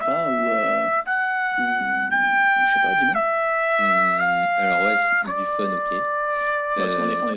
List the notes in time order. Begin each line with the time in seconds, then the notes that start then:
0.00 E5
1.05 F#5
2.11 G5
3.14 E5
4.19 F5
5.26 D5